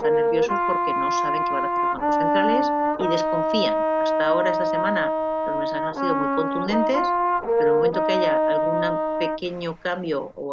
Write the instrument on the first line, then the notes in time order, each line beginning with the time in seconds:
trombone
0.00 A#3
0.48 F4
2.00 D4
3.00 D#4
5.95 C#4
6.71 D#4
6.93 F4
7.44 A#3
7.92 D#4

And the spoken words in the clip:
están nerviosos porque no saben qué van a hacer los bancos centrales y desconfían. Hasta ahora, esta semana, los mensajes han sido muy contundentes, pero en el momento que haya algún pequeño cambio o